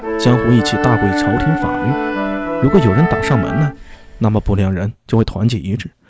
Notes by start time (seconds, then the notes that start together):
0.00 A3 E4 A4 C#5
0.54 D3 D4 F#5
1.07 D4
1.35 C#4
1.59 B3 B4
1.88 A3
2.13 G3 E5
2.44 E3
2.66 A3 A4
2.92 B3
3.20 C#4
3.46 G4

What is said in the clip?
江湖义气大过于朝廷法律。如果有人打上门来，那么不良人就会团结一致，